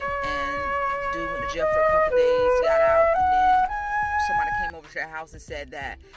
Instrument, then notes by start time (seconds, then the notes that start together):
flute
0.00 C#5
1.57 D#5
2.10 B4
2.62 E5
3.14 F#5
3.68 G#5